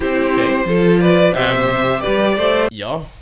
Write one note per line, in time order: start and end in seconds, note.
0.00 0.65 C4
0.00 0.67 E4
0.00 0.66 G4
0.00 1.00 C5
0.65 1.32 F3
0.65 1.35 F4
0.65 1.01 A4
1.00 1.33 B4
1.00 1.33 D5
1.33 2.02 C3
1.33 2.69 G4
1.33 2.01 C5
1.33 2.00 E5
2.00 2.37 G3
2.00 2.34 B4
2.00 2.68 D5
2.37 2.69 A3
2.37 2.69 C5